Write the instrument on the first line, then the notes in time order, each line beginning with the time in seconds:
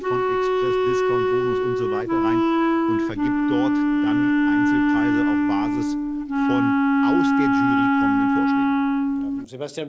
clarinet
0.00 F#4
2.05 E4
3.15 D4
6.26 C#4